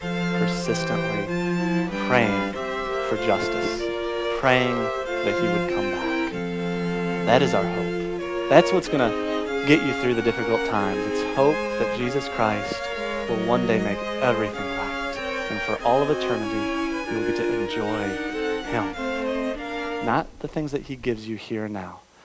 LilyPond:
<<
  \new Staff \with { instrumentName = "violin" } { \time 4/4 \tempo 4 = 95 f''4 g''4 a''4 g''8 f''8 | e''4 f''4 d''4 e''4 | f''4 g''4 f''2~ | f''4 cis''4 dis''4 f''4 |
fis''4 gis''2 f''4~ | f''4 dis''2 f''4 | g''4 gis''2. | fis''2 f''8 dis''8 f''4 | }
  \new Staff \with { instrumentName = "violin" } { \time 4/4 c''2. b'4 | c''2 ais'4 c''4~ | c''4. ais'8 a'2~ | a'4 ais'4 gis'2 |
ais'4 gis'4 c''4 cis''4~ | cis''2 c''4 cis''4~ | cis''4 dis''4 cis''8. b'16 ais'4~ | ais'4 a'8 ais'8 c''4 ais'4 | }
  \new Staff \with { instrumentName = "viola" } { \time 4/4 a'4 g'4 f'8 e'8 d'4 | g'4 f'2 g'4 | f'4. e'8 c'2 | f'2 dis'4 cis'4~ |
cis'4 dis'4 gis'2 | ais'2 gis'2 | ais'4 gis'8 fis'8 e'4 f'4 | dis'4. d'8 c'4 d'4 | }
  \new Staff \with { instrumentName = "cello" } { \time 4/4 f4 e4 f4 g4 | c'8 ais8 a4 ais2 | a8 f8 c'4 f2~ | f4 ais4 c'4 cis'4 |
ais4 c'4 gis4 cis'8 c'8 | ais8 gis8 fis4 gis4 cis'4 | c'8 ais8 c'4 cis'4 d'4 | dis'8 d'8 c'8 ais8 a4 ais4 | }
>>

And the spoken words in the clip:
persistently praying for justice, praying that he would come back. That is our hope. That's what's going to get you through the difficult times. It's hope that Jesus Christ will one day make everything right. And for all of eternity, you'll get to enjoy him. Not the things that he gives you here and now,